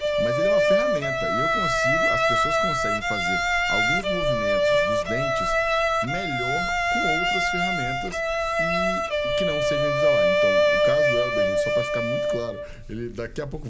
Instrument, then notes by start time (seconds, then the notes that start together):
violin
0.00 D5
1.00 E5
3.00 F5
4.03 D5
5.05 E5
6.06 F5
8.12 E5
9.10 D5